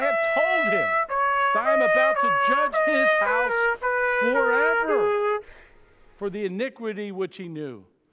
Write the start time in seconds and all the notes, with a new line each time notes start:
0.00 E5
1.08 C#5
1.65 D#5
2.15 C#5
2.72 D#5
3.25 B4
3.49 A#4
3.81 B4
4.34 A#4
4.88 G#4